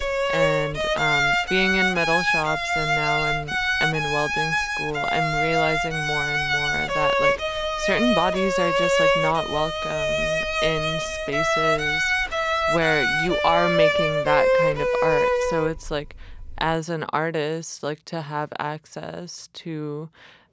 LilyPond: \new Staff \with { instrumentName = "violin" } { \time 4/4 \tempo 4 = 122 cis''4. dis''8 f''4 fis''4 | gis''4 f''2 fis''4 | gis''2 f''2 | fis''2 cis''4 dis''4~ |
dis''4 cis''2 dis''4~ | dis''2. e''4 | fis''4 e''4 fis''4 d''4~ | d''4 c''4 b'2 | }